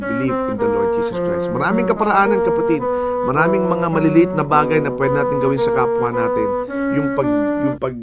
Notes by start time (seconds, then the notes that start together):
0.01 C#4
0.27 C4
0.58 A#3
1.11 F3
1.68 F#3
1.94 G#3
2.23 A#3
2.78 B3
3.32 E3
3.91 F#3
4.48 B2
4.99 B3
5.56 A#3
6.10 B3
6.67 C#4
7.20 D4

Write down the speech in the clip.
believe in the Lord Jesus Christ. Maraming kaparaanan kapatid, maraming mga maliliit na bagay na pwede natin gawin sa kapwa natin. Yung pag yung pag